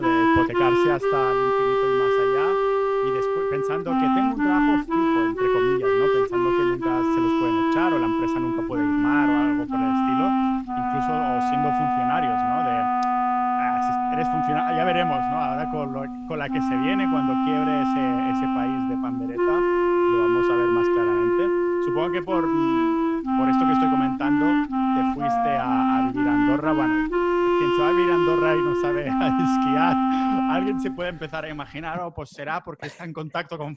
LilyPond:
\new Staff \with { instrumentName = "clarinet" } { \time 4/4 \tempo 4 = 62 e'8 f'8 g'2. | c'8 d'8 e'8 fis'8 g'8 f'8 e'4~ | e'4 d'4 c'4 b4~ | b1~ |
b4 c'2. | f'2. e'4 | c'4 d'8 c'8 ais8 c'8 d'8 dis'8 | f'2 c'2 | }